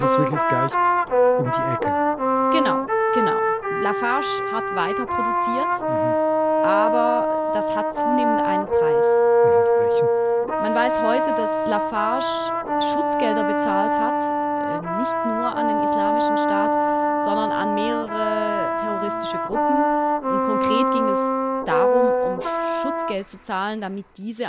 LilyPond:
\new Staff \with { instrumentName = "trombone" } { \time 4/4 \tempo 4 = 83 c'8 e'8 f'8 b8 e'8 d'8 c'4 | a'4 g'2 f'4 | dis'2. d'4 | ais2~ ais8 dis'4.~ |
dis'8 e'4 d'2~ d'8~ | d'8 e'4 d'2~ d'8~ | d'4 e'2 d'4 | c'2 b4 e'4 | }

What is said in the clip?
ist wirklich gleich um die Ecke. Genau, genau. Lafarge hat weiter produziert, mhm. aber das hat zunehmend einen Preis. Mhm. Welchen? Man weiß heute, dass Lafarge Schutzgelder bezahlt hat, äh, nicht nur an den islamischen Staat, sondern an mehrere terroristische Gruppen. Und konkret ging es darum, um Schutzgeld zu zahlen, damit diese